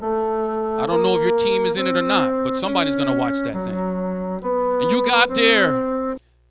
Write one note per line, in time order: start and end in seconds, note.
0.00 0.88 A3
0.89 1.75 A#3
1.75 2.62 C4
2.62 3.51 C#4
3.53 4.41 F#3
4.41 5.27 B3
5.27 6.16 C4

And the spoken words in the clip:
I don't know if your team is in it or not, but somebody's going to watch that thing. And you got there,